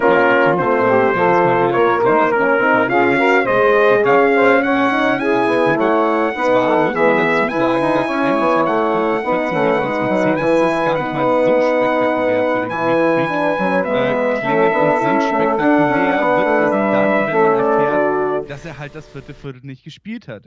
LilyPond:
<<
  \new Staff \with { instrumentName = "trumpet" } { \time 4/4 \tempo 4 = 104 ais'4 c''2 cis''8 c''8 | ais'4 f''4 dis''4 f''4 | fis''4 gis''4 fis''2 | e''4 gis''2 fis''4~ |
fis''2 gis''4 fis''4~ | fis''2 gis''2 | e''2. fis''4~ | fis''4 e''4. d''4. | }
  \new Staff \with { instrumentName = "saxophone" } { \time 4/4 f'4. g'8 a'4 ais'4~ | ais'4 gis'8 ais'8 c''4 cis''8 c''8 | cis''4 gis'4 cis''4 b'8 a'8 | gis'4 b'4 cis''2 |
b'1~ | b'1~ | b'4 a'2. | b'2 a'2 | }
  \new Staff \with { instrumentName = "horn" } { \time 4/4 cis'4 c'4 f'4. dis'8 | cis'8 dis'8 f'8 fis'8 gis'2 | cis'8 dis'8 e'2 dis'4 | b4 e'2. |
dis'8 cis'8 dis'4 e'4 dis'4~ | dis'2 e'4 d'8 cis'8 | b4 cis'8 d'8 e'8 cis'8 d'4~ | d'2 cis'4 fis'4 | }
  \new Staff \with { instrumentName = "bassoon" } { \time 4/4 ais4 a4 f4 ais4~ | ais8 c'8 cis'4 gis4 cis'4~ | cis'4. b8 a4 b4 | e4 e'8 dis'8 cis'8 b8 a4 |
b8 a8 gis8 fis8 e4 b4~ | b2 e4. fis8 | gis4 a8 b8 cis'8 a8 d'8 cis'8 | b8 a8 g4 a4 d4 | }
>>